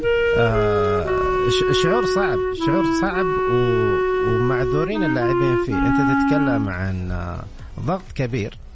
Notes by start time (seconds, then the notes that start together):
0.00 A#4
0.51 G#4
1.04 F#4
2.57 E4
3.10 F#4
4.91 D#4
5.18 F4
5.66 C#4